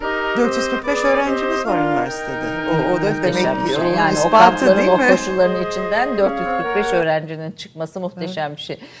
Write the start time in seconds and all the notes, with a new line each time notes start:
0.00 D#4 G4 A#4 D#5
0.42 C4 C5
0.82 B3 G#4 D5
1.23 C4 G4 C5 D#5
1.64 D4 F4 A#4 F5
2.05 D#4 G5
3.30 G3 A#5
3.72 G#3 C5 G#5
5.38 G#4 D#5
6.20 C#4 C#5 F5
6.44 C4
6.60 A#3 A#4 F#5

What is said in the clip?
445 öğrencimiz var üniversitede. O, o da Muhteşem demek ki şey. onun Yani o ispatı kampların değil o koşulların içinden 445 öğrencinin çıkması muhteşem bir şey.